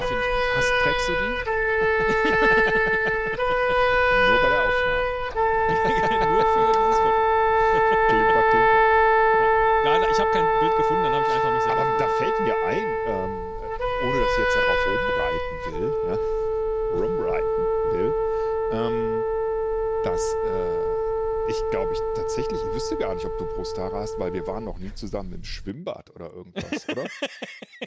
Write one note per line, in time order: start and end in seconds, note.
0.00 1.45 B4
1.46 3.37 A4
3.37 5.31 B4
5.35 13.79 A4
13.79 15.72 B4
15.72 24.67 A4